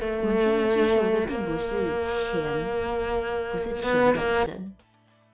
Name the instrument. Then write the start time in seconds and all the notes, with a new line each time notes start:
cello
0.00 A3
1.28 A#3
3.83 B3
4.15 A#3